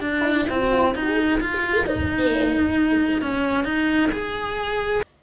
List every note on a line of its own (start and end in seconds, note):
0.00 0.45 D4
0.49 0.94 C4
0.94 1.40 D#4
1.40 1.86 F4
1.86 3.21 D#4
3.21 3.64 C#4
3.64 4.10 D#4
4.12 5.02 G#4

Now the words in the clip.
Hari ini aku sedih deh, gitu ya.